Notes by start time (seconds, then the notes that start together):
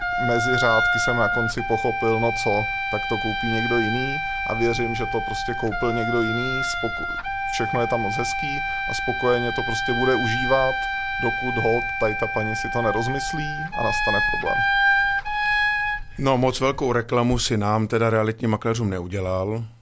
0.00 F5
1.57 G5
5.71 F5
7.23 G5
13.72 G#5
14.45 G5
15.24 G#5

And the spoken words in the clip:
mezi řádky jsem na konci pochopil, no co, tak to koupí někdo jiný a věřím, že to prostě koupil někdo jiný, spoko- všechno je tam moc hezký a spokojeně to prostě bude užívat, dokud hold tady ta paní si to nerozmyslí a nastane problém. No moc velkou reklamu si nám, teda realitním makléřům, neudělal,